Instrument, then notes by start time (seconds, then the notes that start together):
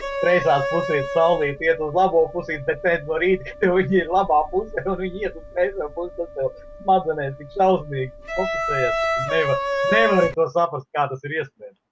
violin
0.00 C#5
1.55 D5
8.27 E5
9.28 C#5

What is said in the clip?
kreisās pusītes saulīt iet uz labo pusīti, bet pēc no rīta, ka tev viņi ir labā pusē un viņi iet uz kreiso pusi, tas tev smadzenēs tik šausmīgi fokusējies, ka tu nevar, nevari to saprast, kā tas ir iespējams.